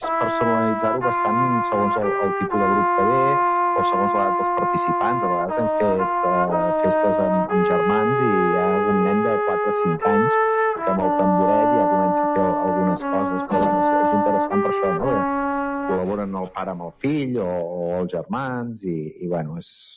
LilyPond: \new Staff \with { instrumentName = "trombone" } { \time 4/4 \tempo 4 = 120 e'2 f'2 | g'4 f'2.~ | f'2. dis'4 | f'4 dis'2 gis'4~ |
gis'1 | a'4. e'8 d'2~ | d'2 cis'4 d'4~ | d'4 g'4 cis'2 | }